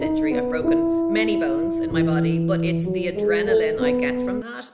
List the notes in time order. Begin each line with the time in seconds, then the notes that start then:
0.00 D#4
0.30 B3
0.63 E4
1.90 E3
2.84 F#3
3.15 G#3
3.46 A3
3.79 B3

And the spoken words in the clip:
injury. I've broken many bones in my body, but it's the adrenaline I get from that